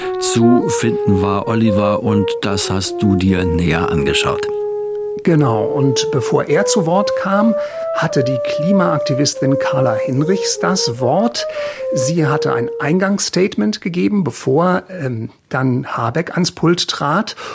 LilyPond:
\new Staff \with { instrumentName = "horn" } { \time 4/4 \tempo 4 = 148 fis'4 f'8 ais'8 gis'4. ais'8 | c''4 ais'4 gis'8 fis'8 f'4 | ais'4 gis'2.~ | gis'4 a'2. |
b'4 c''4 d''4 e''4 | d''2. c''4~ | c''4 ais'4 gis'8 ais'8 c''8 d''8 | dis''8 d''8 c''4 ais'2 | }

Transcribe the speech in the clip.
zu finden war. Oliver, und das das hast du dir näher angeschaut. Genau, und bevor er zu Wort kam, hatte die Klimaaktivistin Carla Hinrichs das Wort. Sie hatte ein Eingangsstatement gegeben, bevor ähm, dann Habeck ans Pult trat.